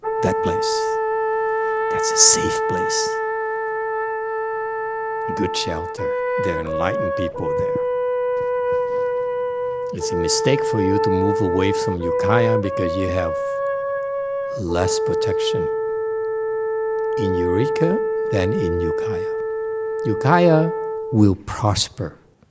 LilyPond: \new Staff \with { instrumentName = "horn" } { \time 4/4 \tempo 4 = 90 a'1~ | a'1~ | a'4 b'4 cis''4 b'4~ | b'2. a'4~ |
a'2 b'4 cis''4~ | cis''2 a'2~ | a'1~ | a'1 | }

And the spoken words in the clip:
that place. That's a safe place. Good shelter. There are enlightened people there. It's a mistake for you to move away from Ukiah because you have less protection in Eureka than in Ukiah. Ukiah will prosper